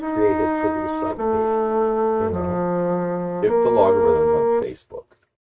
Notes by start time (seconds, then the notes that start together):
0.00 D#4
1.17 A3
2.31 F3
3.47 A#3